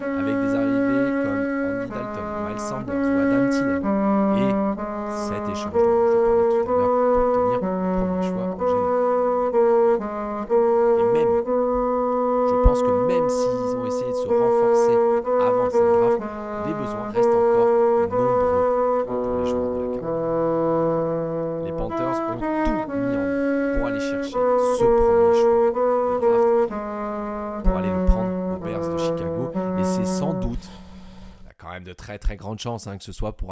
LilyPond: \new Staff \with { instrumentName = "bassoon" } { \time 4/4 \tempo 4 = 63 cis'2 gis4 cis'4 | g4 gis4 ais4 b4 | fis4 b4 ais8 gis8 ais4 | b2. ais4 |
b8 ais8 gis4 ais4 b4 | b,4 e2 e'8 dis'8 | cis'4. b8 ais4 b8 ais8 | gis4 fis4 e4 fis4 | }